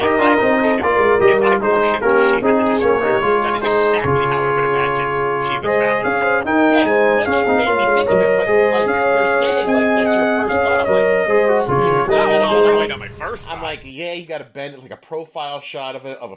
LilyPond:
<<
  \new Staff \with { instrumentName = "trumpet" } { \time 4/4 \tempo 4 = 149 dis''2 d''4 dis''8 d''8 | c''4 ais'4 gis'4 cis''4~ | cis''4 c''4 cis''2~ | cis''2 dis''4 f''4 |
g''4 gis''4 f''2 | dis''2 f''4. fis''8 | gis''4 fis''4 f''4 dis''4~ | dis''4 cis''4 dis''4 c''4 | }
  \new Staff \with { instrumentName = "horn" } { \time 4/4 ais'4. a'8 ais'2 | gis'4 g'4 gis'4. g'8 | gis'1~ | gis'2 c''4 cis''8 c''8 |
ais'4 c''4 gis'4 cis''4~ | cis''4 c''4 cis''2 | dis''2 cis''2 | c''4 gis'4 ais'4 gis'4 | }
  \new Staff \with { instrumentName = "trombone" } { \time 4/4 g'8 f'8 dis'4 f'4 g'8 f'8 | dis'4 cis'4 dis'4 cis'8 dis'8 | f'4 dis'4 f'2~ | f'2 gis'2 |
dis'2 cis'8 dis'8 f'4 | ais'4 gis'2.~ | gis'2. ais'4 | gis'8 fis'8 f'4 dis'2 | }
  \new Staff \with { instrumentName = "tuba" } { \time 4/4 dis'8 d'8 c'4 ais8 gis8 g4 | gis4 ais4 c'4 ais4 | gis2 cis2~ | cis2 gis4 cis'4 |
dis'4 gis4 cis'8 c'8 ais8 gis8 | fis4 gis4 cis'2 | c'2 cis'4 fis4 | gis4 cis4 g4 gis4 | }
>>